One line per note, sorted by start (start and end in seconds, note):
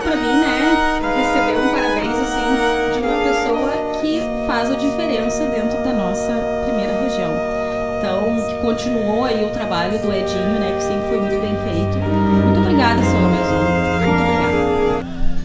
0.00 3.00 D#4
0.00 1.01 D#4
0.00 1.01 A#4
0.00 1.00 F#5
1.01 2.01 G#3
1.01 2.01 B4
1.01 1.52 F5
1.54 1.75 F#5
1.75 2.00 G#5
2.02 4.01 A#3
2.02 3.01 A#4
2.02 3.02 F#5
3.01 4.03 D4
3.01 3.51 G#4
3.01 3.52 F5
3.51 10.00 F#4
3.51 13.00 D#5
4.01 12.01 D#3
4.01 12.02 A#3
10.00 12.00 G4
12.00 13.02 G3
12.00 14.01 D#4
12.00 13.00 A#4
13.00 14.03 G#3
13.00 13.99 C5
13.00 15.00 F5
13.99 15.02 A#3
13.99 15.01 D4
13.99 14.49 A#4
14.51 15.01 G#4